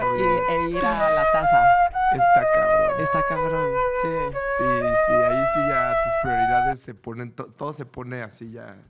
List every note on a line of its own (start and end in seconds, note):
0.00 0.70 B4
0.72 0.96 C#5
0.97 1.41 D#5
1.41 1.89 F5
1.92 2.16 F#5
2.17 2.40 F5
2.40 2.88 D#5
2.88 3.35 C#5
3.35 4.31 B4
4.33 4.81 C#5
4.81 5.28 D#5
5.28 6.24 E5
6.24 6.72 F#5